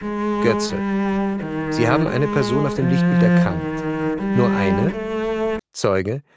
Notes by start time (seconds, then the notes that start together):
0.01 G#3
0.70 G3
1.41 D#3
2.07 G#3
2.81 F3
3.48 D#3
4.18 G3
4.92 A3